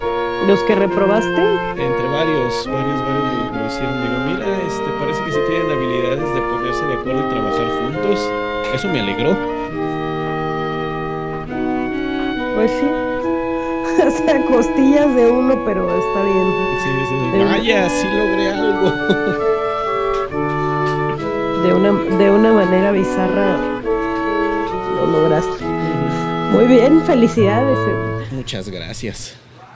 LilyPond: <<
  \new Staff \with { instrumentName = "oboe" } { \time 4/4 \tempo 4 = 68 cis''4 c''4 cis''4 dis''4 | f''4 dis''2 d''4 | dis''4 f''4.~ f''16 dis''4~ dis''16~ | dis''4 fis''2 gis''4~ |
gis''2 a''2 | gis''4 fis''4 e''4 d''4 | e''4 cis''4 b'4 cis''4 | dis''4 e''2 cis''4 | }
  \new Staff \with { instrumentName = "saxophone" } { \time 4/4 ais'4. a'8 ais'4 gis'4~ | gis'4 ais'4 c''4 ais'8 gis'8 | g'4 c''4 ais'4 g'4~ | g'4 fis'4 b'2~ |
b'4 cis''2. | b'4 a'8 d''4 cis''8 a'4 | b'4 a'4 fis'8 gis'8 a'4~ | a'4 gis'2 e'4 | }
  \new Staff \with { instrumentName = "viola" } { \time 4/4 f'2. dis'4 | cis'8 c'8 ais4 f'2 | dis'2 d'4 ais4~ | ais4 b8 cis'8 dis'4 e'4~ |
e'2 fis'4. e'8 | d'8 e'8 fis'16 g'16 a'4 g'8 fis'4 | e'2 d'4 e'4 | fis'4 b2 a4 | }
  \new Staff \with { instrumentName = "tuba" } { \time 4/4 ais4 f4 ais4 c'4 | cis'4 g4 a4 ais4 | c'8 ais8 gis4 ais4 dis4~ | dis4 dis'4 b4 e'4 |
dis'4 cis'8 b8 a8 gis8 fis4 | b8 cis'8 d'4 a4 d4 | gis4 a4 b4 a8 gis8 | fis4 e2 a,4 | }
>>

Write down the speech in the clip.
los que reprobaste. Entre varios, varios, varios lo, hicieron. Digo, mira, este, parece que sí tienen habilidades de ponerse de acuerdo y trabajar juntos. Eso me alegró. Pues sí. o sea, costillas de uno, pero está bien. Sí, vaya, sí logré algo. de una, de una manera bizarra lo lograste. Muy bien, felicidades. Muchas gracias.